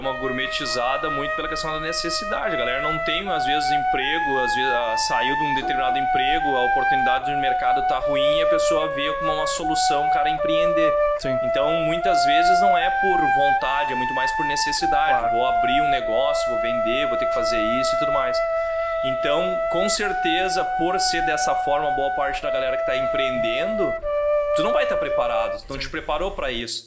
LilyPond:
\new Staff \with { instrumentName = "flute" } { \time 4/4 \tempo 4 = 75 dis''2. e''4 | fis''4 gis''4 a''4 fis''4 | g''4 fis''4 d''4 cis''4 | fis''4 d''4 e''4 f''4 |
g''4 a''4. g''8 f''4 | e''1~ | e''4 fis''2. | e''2 d''2 | }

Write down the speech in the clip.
uma gourmetizada muito pela questão da necessidade. A galera não tem, às vezes, emprego, às vezes ah, saiu de um determinado emprego, a oportunidade do mercado tá ruim e a pessoa vê como uma solução, cara, empreender. Sim. Então, muitas vezes não é por vontade, é muito mais por necessidade. Claro. Vou abrir um negócio, vou vender, vou ter que fazer isso e tudo mais. Então, com certeza, por ser dessa forma, boa parte da galera que está empreendendo, tu não vai estar tá preparado. Tu não te preparou para isso.